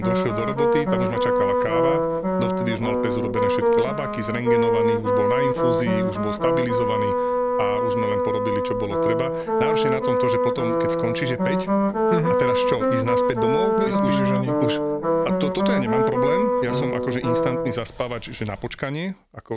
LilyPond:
\new Staff \with { instrumentName = "bassoon" } { \time 4/4 \tempo 4 = 108 fis8 gis8 ais8 fis8 b4 e4 | fis4 b,4 b8 ais8 gis4 | ais4 b4 e8 fis8 gis8 e8 | b1 |
e4 a4 b4 e4~ | e8 fis8 g8 a8 b4 c'8 b8 | a4 g4 d4 e8 fis8 | g8 a8 b4 b,4 e4 | }